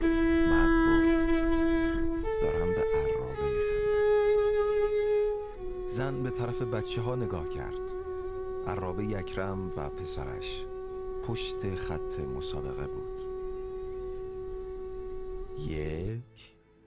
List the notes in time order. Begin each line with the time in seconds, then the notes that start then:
0.02 E4
2.23 A4
3.34 G#4
5.53 F#4